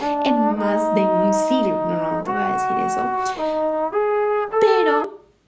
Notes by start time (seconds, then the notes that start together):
0.00 D4
0.56 D#4
2.26 F#4
3.37 D#4
3.92 G#4
4.52 A4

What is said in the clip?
en más de un siglo. No, no, no te voy a decir eso. Pero,